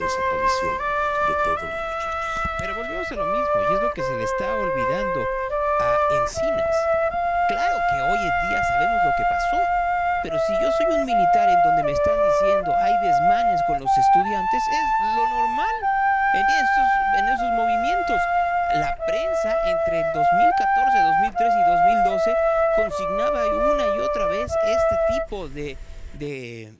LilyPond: \new Staff \with { instrumentName = "flute" } { \time 4/4 \tempo 4 = 76 c''4 d''4 e''2 | d''4 c''2 d''4 | e''4 f''2.~ | f''4 e''4 f''4 d''4 |
f''4. g''8 a''2 | g''2 f''2 | e''4. f''8 g''4 f''4 | e''4 d''2 e''4 | }